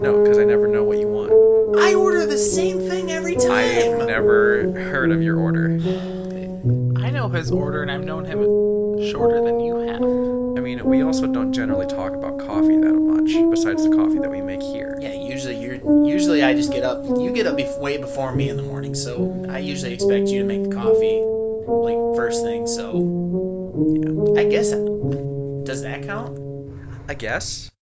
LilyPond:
\new Staff \with { instrumentName = "tuba" } { \time 4/4 \tempo 4 = 72 gis4. a8 gis4 fis4 | b8 ais8 gis8 fis8 e4 fis4 | b,4 fis4 gis4 ais4 | b4 c'4 cis'4 dis'4 |
e'8 dis'8 cis'2 d'4 | cis'8 b8 cis'4 cis4 fis4 | g4 a4 ais4. f8 | fis8 dis8 gis4 cis2 | }